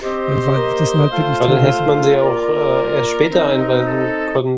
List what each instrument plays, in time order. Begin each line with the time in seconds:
0.00 bassoon C4, clarinet G4, oboe C5, flute D#5
0.54 bassoon A#3
1.10 bassoon A3, clarinet F4, flute F5
2.19 bassoon A#3, oboe A#4, flute D5
3.28 bassoon C4, clarinet D#4, flute D#5
3.85 oboe A4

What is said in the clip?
Äh, weil das sind halt wirklich. Weil dann hätte man sie auch äh, erst später einweisen können.